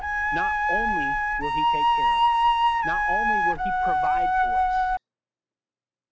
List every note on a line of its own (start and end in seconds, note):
0.00 1.41 G#5
1.41 2.82 A#5
2.82 3.53 G#5
3.57 4.97 F#5